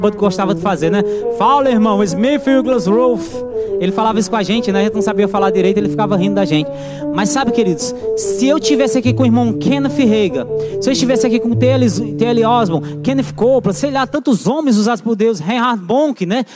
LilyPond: \new Staff \with { instrumentName = "tuba" } { \time 4/4 \tempo 4 = 146 gis8 fis8 e8 fis8 gis4 ais4 | b4 cis'4 dis'8 b8 e'4 | b8 a8 g4 fis4 b8 a8 | g4 a4 d4 d'4 |
cis'4 d'4 ais4 b8 a8 | g4 a4 a,4 d4 | d'8 cis'8 b8 a8 g8 e8 a4 | a,4 d2. | }